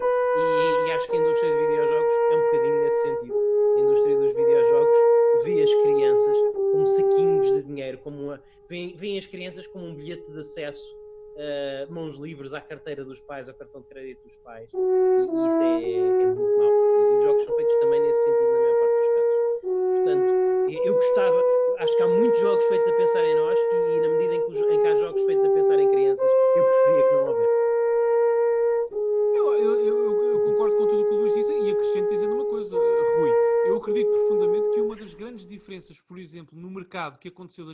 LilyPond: \new Staff \with { instrumentName = "horn" } { \time 4/4 \tempo 4 = 55 b'4 ais'2 gis'4 | ais'4 gis'4 g'4 gis'4~ | gis'1~ | gis'4. fis'8 e'8 fis'8 gis'4 |
ais'2 fis'4 b'4 | ais'2~ ais'8 gis'8 g'4 | c''4 ais'4. gis'4.~ | gis'2 ais'4 gis'4 | }